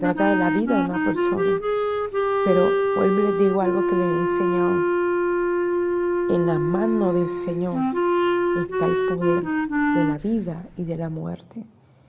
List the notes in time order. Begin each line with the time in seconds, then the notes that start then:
0.00 D4
0.14 D#4
0.62 C#4
0.89 D#4
1.14 F4
1.35 G4
1.59 G#4
2.11 G4
3.59 F4
7.69 C4
7.92 F4
8.68 F#4
9.17 F4
9.42 D#4
9.67 D4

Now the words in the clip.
trata de la vida de una persona. Pero vuelvo les digo algo que les he enseñado en la mano del Señor está el poder de la vida y de la muerte.